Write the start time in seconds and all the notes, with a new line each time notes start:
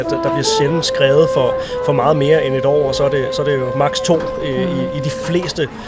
0.02 E4
0.43 A4
0.63 B4
0.85 C5
1.68 B4
2.05 C5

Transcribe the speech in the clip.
At der bliver sjældent skrevet for, for meget mere end et år, og så er det, så er det jo maks to i, i, i de fleste